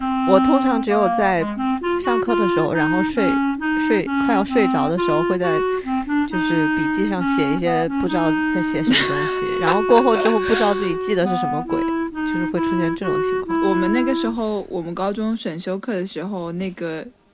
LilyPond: \new Staff \with { instrumentName = "clarinet" } { \time 4/4 \tempo 4 = 134 c'2 ais4 gis8 c'8 | f'8 fis'8 f'4 dis'4 cis'4 | dis'4 cis'4 c'4 f'4 | fis'4 c'8 d'8 dis'2 |
cis'4 b8 cis'8 dis'2 | fis'1~ | fis'4 b4 e'4 dis'4 | e'4 fis'4 e'2 | }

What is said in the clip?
我通常只有在上课的时候，然后睡睡快要睡着的时候，会在就是笔记上写一些不知道在写什么东西，然后过后之后不知道自己记的是什么鬼，就是会出现这种情况。我们那个时候，我们高中选修课的时候，那个